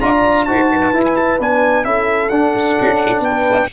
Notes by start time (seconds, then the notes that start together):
0.00 D4 F4 D5 A#5
0.44 D#4 F#4 C5 A5
0.71 B4
0.92 E4
1.04 G#5
1.16 A5
1.39 B3 D4 G#5
1.84 C#4 E4 A4 E5
2.29 D4 F#5
2.80 C#4
3.20 B3 B4 G5